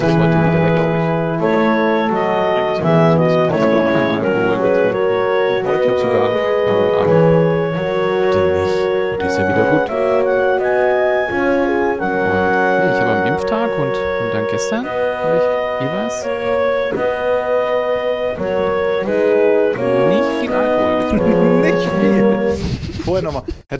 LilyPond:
<<
  \new Staff \with { instrumentName = "clarinet" } { \time 4/4 \tempo 4 = 85 b'2 cis''4 dis''4 | e''8 dis''8 cis''4 ais'8 b'8 cis''4 | dis''2 cis''2~ | cis''4 fis''4 e''8 fis''8 gis''4~ |
gis''4 fis''2 cis''4~ | cis''4 dis''2 cis''4 | dis''2 cis''4 b'4 | cis''4 dis''4 cis''2 | }
  \new Staff \with { instrumentName = "horn" } { \time 4/4 gis'2 a'2 | gis'8 fis'8 e'4 fis'8 gis'8 ais'4 | b'2. ais'4~ | ais'4. b'8 cis''4 dis''4 |
cis''8 gis'8 ais'2.~ | ais'4 b'2 cis''4 | b'2 ais'4 gis'4 | fis'8 e'8 dis'4 gis'4 ais'4 | }
  \new Staff \with { instrumentName = "horn" } { \time 4/4 e'2. fis'4 | b4 cis'2 fis'4~ | fis'4 gis'2 fis'4~ | fis'4 cis'4 fis'2 |
f'4 cis'2 fis'4~ | fis'1~ | fis'2. dis'4 | cis'4 b2 ais4 | }
  \new Staff \with { instrumentName = "double bass" } { \time 4/4 e2 a4 fis4 | e4 a8 gis8 fis2 | b8 ais8 gis8 fis8 e4 fis4~ | fis4. gis8 ais4 b4 |
cis'4 fis2.~ | fis4 b2 ais4 | b2 fis4 gis4 | ais4 b4 f4 g4 | }
>>